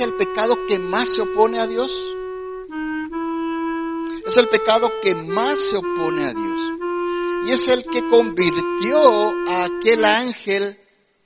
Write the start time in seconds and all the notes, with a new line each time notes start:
0.00 F#4
2.69 D#4
3.09 E4
4.21 A4
5.26 G4
5.79 F4
6.30 E4
6.77 F4
7.84 E4
8.35 F4
9.89 D#4